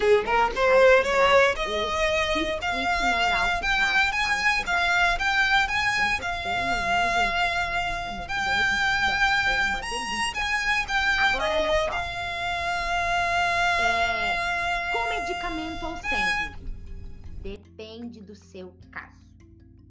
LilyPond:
\new Staff \with { instrumentName = "violin" } { \time 4/4 \tempo 4 = 116 gis'8 ais'8 c''4 cis''4 dis''4~ | dis''4 f''2 g''4 | gis''4 f''4 g''4 gis''4 | f''1 |
g''2. ais''4 | gis''4 g''4 dis''4 f''4~ | f''1~ | f''2. gis''4 | }